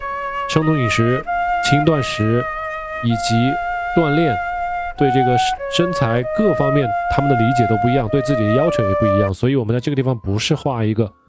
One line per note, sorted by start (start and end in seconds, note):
0.00 0.61 C#5
0.61 1.23 D#5
1.25 1.84 F5
1.84 3.08 D#5
3.08 4.94 F5
4.94 5.56 F#5
5.57 6.19 C#5
6.21 6.81 D#5
6.81 8.04 F5
8.05 8.67 D#5
8.67 9.28 D5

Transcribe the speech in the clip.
生酮饮食、轻断食以及锻炼。对这个身材各方面，他们的理解都不一样，对自己的要求也不一样，所以，我们在这个地方不是画一个